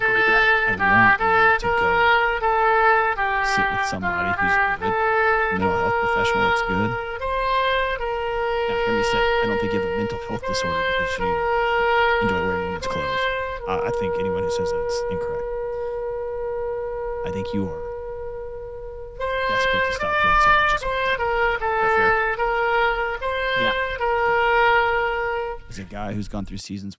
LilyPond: \new Staff \with { instrumentName = "oboe" } { \time 4/4 \tempo 4 = 75 a'4 g'8 a'8 ais'4 a'4 | g'4 f'8 g'8 a'4 ais'4~ | ais'4 c''4 ais'2~ | ais'4 c''4 ais'2 |
c''4 ais'2.~ | ais'1 | c''4 d''4 c''8 ais'8 a'4 | ais'4 c''4 ais'2 | }